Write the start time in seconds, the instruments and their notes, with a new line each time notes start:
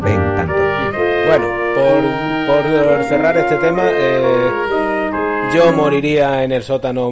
0.00 tuba G2, saxophone A#3, oboe D4, trumpet G4
0.46 tuba G3, saxophone G4, oboe A#4, trumpet D5
0.92 tuba A3, saxophone F4, oboe C5, trumpet D#5
1.35 oboe A#4, trumpet D5
1.41 tuba A#3
1.83 tuba D#3, saxophone D#4, trumpet G5
2.25 tuba D#4
2.84 tuba A#3, saxophone C#4, trumpet F5
3.08 tuba C4, saxophone D#4
3.30 tuba C#4, saxophone F4
3.74 tuba A3, oboe C5, trumpet D#5
4.21 tuba A#3, oboe A#4, trumpet C#5
4.45 tuba G#3
4.66 tuba G3, saxophone D#4, trumpet D#5
5.11 tuba G#3, oboe G#4, trumpet C5
5.57 tuba F3, saxophone C#4, trumpet C#5